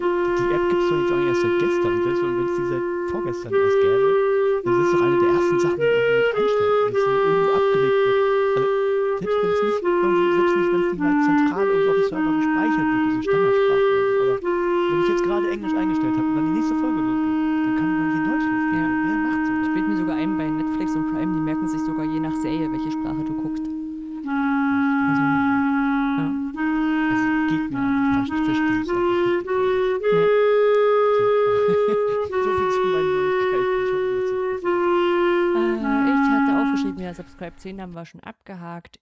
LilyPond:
\new Staff \with { instrumentName = "clarinet" } { \time 4/4 \tempo 4 = 52 f'2. g'4 | f'4 ais'8 gis'8 g'2 | gis'8 f'4 d'8 g'8 dis'4 g'8~ | g'8 f'4 dis'2~ dis'8~ |
dis'1~ | dis'4 cis'2 dis'4 | cis'8 dis'8 f'8 fis'8 gis'2 | fis'2 f'4 cis'4 | }